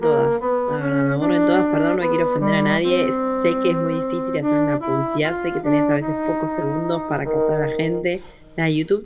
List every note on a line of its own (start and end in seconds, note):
0.00 0.40 A#3
0.40 0.78 B3
0.78 1.18 C#4
1.19 1.99 D4
2.00 2.39 B3
2.39 2.79 G3
2.83 4.41 C4
4.41 4.80 D4
4.80 5.20 E4
5.23 5.63 F4
5.63 6.00 D4
6.00 7.21 D#4
7.24 8.04 D#3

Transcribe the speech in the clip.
todas, la verdad, me aburren todas. Perdón, no quiero ofender a nadie. Sé que es muy difícil hacer una publicidad, sé que tenés a veces pocos segundos para captar a la gente. Las de YouTube